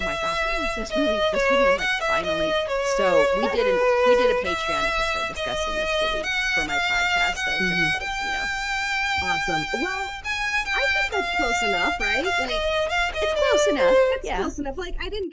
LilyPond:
\new Staff \with { instrumentName = "violin" } { \time 4/4 \tempo 4 = 135 e''2 dis''4 cis''4 | fis''8 e''8 dis''4 cis''2 | b'2 e''2 | dis''2 fis''4 f''4~ |
f''8 fis''4. g''2~ | g''2. gis''4 | g''4 f''2 g''8 f''8 | dis''4 f''8 dis''8 d''4 c''4 | }